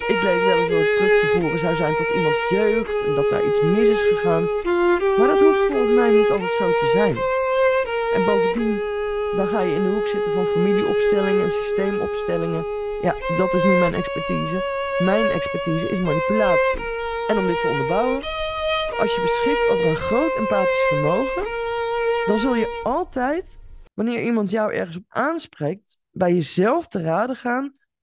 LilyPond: \new Staff \with { instrumentName = "violin" } { \time 4/4 \tempo 4 = 84 ais'4 gis'4 ais'2 | gis'2~ gis'8 f'8 g'4 | gis'4 ais'4 c''4 ais'4 | gis'1~ |
gis'2~ gis'8 c''4 cis''8~ | cis''2~ cis''8 c''4 ais'8~ | ais'4. dis''4 ais'4. | c''2 ais'2 | }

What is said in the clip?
Ik lees wel eens dat het terug te voeren zou zijn tot iemands jeugd en dat daar iets mis is gegaan. Maar dat hoeft volgens mij niet altijd zo te zijn. En bovendien dan ga je in de hoek zitten van familieopstellingen en systeemopstellingen. Ja, dat is niet mijn expertise. Mijn expertise is manipulatie. En om dit te onderbouwen, als je beschikt over een groot empathisch vermogen, dan zul je altijd, wanneer iemand jou ergens op aanspreekt, bij jezelf te raden gaan